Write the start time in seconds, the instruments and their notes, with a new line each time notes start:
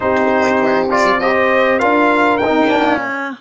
0.00 tuba C4, trombone D#4, horn G4, trumpet C5
0.90 trombone F4, trumpet D5
1.20 trombone G4, horn C5, trumpet D#5
1.79 tuba D4, trombone F4, horn A#4, trumpet F5
2.37 tuba D#4, trumpet G5
2.44 trombone D#4
2.68 trombone D4